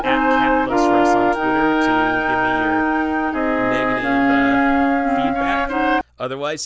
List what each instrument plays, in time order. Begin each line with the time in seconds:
0.00 bassoon C4, clarinet D#4, oboe C5, flute G#5
0.68 bassoon D4, clarinet F4, oboe A#4, flute F5
1.34 bassoon D#4, clarinet D#4, flute G5
3.32 bassoon C4, oboe G#4, flute D#5
4.01 bassoon C#4, clarinet C#4, flute F5
5.02 clarinet C4
5.34 clarinet C#4, oboe C#5
5.68 clarinet D#4, oboe C5, flute F#5